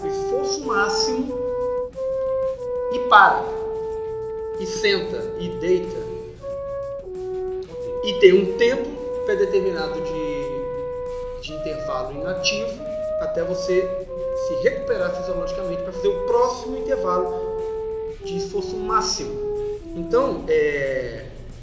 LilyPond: \new Staff \with { instrumentName = "horn" } { \time 4/4 \tempo 4 = 94 g'4 a'4 b'4 c''4 | b'4 a'2.~ | a'2 cis''4 fis'4 | b'4 ais'4 b'2~ |
b'2 dis''4 cis''4 | dis''4 cis''4 c''4 cis''4~ | cis''4 b'4 a'2~ | a'8 g'8 fis'4 gis'4 e'4 | }